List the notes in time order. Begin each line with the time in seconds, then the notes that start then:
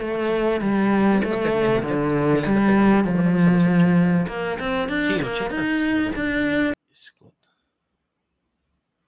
0.00 A3
0.60 G3
1.24 A3
1.82 D3
2.46 G3
3.04 F3
4.27 A#3
4.59 C4
4.88 D4
5.22 A#3
5.50 D#4
6.15 D4